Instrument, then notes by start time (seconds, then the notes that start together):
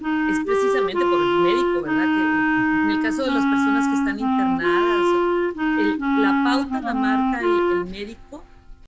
clarinet
0.00 D#4
0.44 G4
0.92 F4
1.83 D#4
3.24 C#4
4.16 C4
4.60 F4
5.54 D#4
5.97 C#4
6.67 C4
6.81 A#3
6.92 C4
7.39 F4